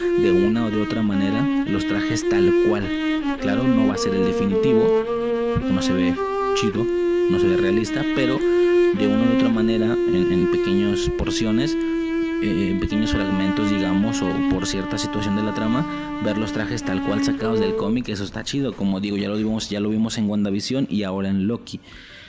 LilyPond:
\new Staff \with { instrumentName = "viola" } { \time 4/4 \tempo 4 = 107 f'4 dis'4 cis'4 dis'4 | f'4 dis'8. cis'16 c'4 ais4 | a4 ais4 c'4 g'4 | f'2 dis'4 f'4 |
c'4 f'2. | e'2. d'4~ | d'4 cis'4 d'2~ | d'2 cis'4 a4 | }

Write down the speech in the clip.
de una o de otra manera los trajes tal cual. Claro, no va a ser el definitivo, porque no se ve chido, no se ve realista, pero de una u otra manera en, pequeñas porciones eh, en pequeños fragmentos, digamos, o por cierta situación de la trama, ver los trajes tal cual sacados del cómic, eso está chido. Como digo, ya lo vimos, ya lo vimos en WandaVision y ahora en Loki.